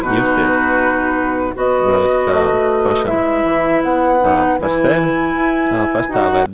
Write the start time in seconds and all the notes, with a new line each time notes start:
0.00 B2 D#4 F#4 B4
1.54 B3 F#4 B4 D#5
2.31 A3
3.05 G#3 E4 E5
3.43 E3
3.82 B3 F#5
4.19 D#4
4.58 E3 E4 G#5
5.34 E4
6.08 D#4 F#4 F#5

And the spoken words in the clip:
justies nevis uh, pašam uh, par sevi uh, pastāvēt,